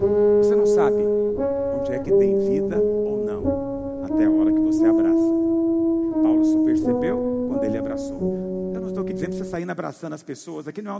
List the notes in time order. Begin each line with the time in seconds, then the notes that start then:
0.00 G#3
1.37 C#4
2.06 G3
2.71 G#3
3.43 C#4
4.09 D#4
4.77 E4
6.11 D#4
6.84 B3
7.51 C#4
8.19 F#3